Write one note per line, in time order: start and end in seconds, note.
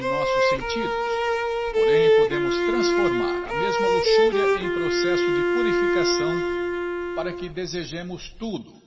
0.00 0.58 C5
0.60 1.73 A#4
1.73 2.30 A4
2.30 3.45 F4
3.48 4.04 A#4
4.04 4.32 A4
4.32 4.60 G4
4.61 7.50 F4